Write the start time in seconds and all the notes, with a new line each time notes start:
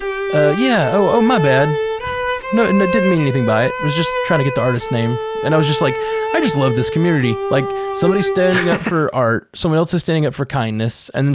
0.00 G4
0.80 A4
2.00 B4
2.42 C5
3.16 B4
4.79 A4
7.21 G4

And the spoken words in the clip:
uh, "Yeah, oh, oh, my bad. No, no, didn't mean anything by it. It was just trying to get the artist name." And I was just like, "I just love this community. Like, somebody's standing up for art, someone else is standing up for kindness, and then